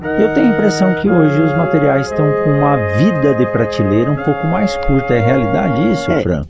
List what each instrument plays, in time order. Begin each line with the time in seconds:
0.00 tuba D#3, trombone A#4, horn D#5, trumpet F#5
1.04 tuba F3, trombone G#4, horn C#5, trumpet F5
1.60 tuba F#3
2.06 tuba G#3, horn C5, trumpet D#5
4.14 tuba C#4, horn C#5, trumpet F5
5.18 tuba A#3, trombone C#4